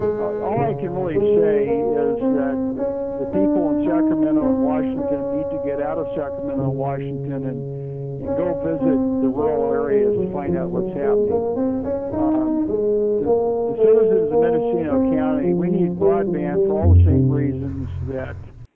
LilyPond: \new Staff \with { instrumentName = "tuba" } { \time 4/4 \tempo 4 = 109 gis4 cis4 gis4 ais4 | c'4 cis'4 d'4 dis'4 | c'4 cis'2. | cis2. cis'4 |
c'4 ais4 gis8 fis8 f8 fis8 | gis8 ais8 c'8 cis'8 dis'4 gis4 | ais4 a4 ais4 c'4 | f4 g8 f8 g8 f,8 c4 | }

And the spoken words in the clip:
All I can really say is that the people in Sacramento and Washington need to get out of Sacramento and Washington and and go visit the rural areas to find out what's happening. Um, the the citizens of Mendocino County, we need broadband for all the same reasons that